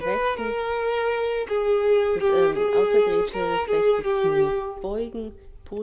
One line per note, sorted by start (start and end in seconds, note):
0.00 0.37 B4
0.37 1.46 A#4
1.48 2.20 G#4
2.20 2.55 G4
2.55 3.29 G#4
3.33 3.68 A#4
3.68 4.04 G#4
4.04 4.77 G4